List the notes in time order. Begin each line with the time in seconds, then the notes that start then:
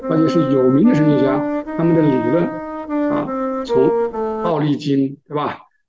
0.00 C4
0.82 D4
1.65 D#4
2.87 D4
3.25 C4
3.67 A#3
4.12 A3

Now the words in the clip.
而且是有名的神学家，他们的理论啊，从奥利金，对吧？